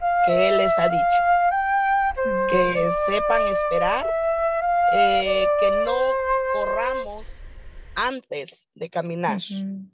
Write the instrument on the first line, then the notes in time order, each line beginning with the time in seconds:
flute
0.00 F5
0.28 E5
0.89 F5
1.50 G5
2.16 C5
2.74 D5
4.00 E5
4.61 F5
5.24 D5
5.85 C5